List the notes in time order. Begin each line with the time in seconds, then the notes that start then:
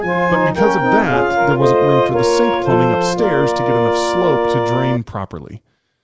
0.00 F3 F4 C5 G#5
0.29 D#4
0.52 A#3 C#4 A#4 G5
0.80 C4 D#4
1.05 C#4 F4 G#4 F5
1.35 A#4
1.58 A3 C5 D#5
2.12 A#3 A#4 C#5
2.62 F3 A4 C5
3.17 A#3 A#4 D5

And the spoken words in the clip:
But because of that, there wasn't room for the sink plumbing upstairs to get enough slope to drain properly.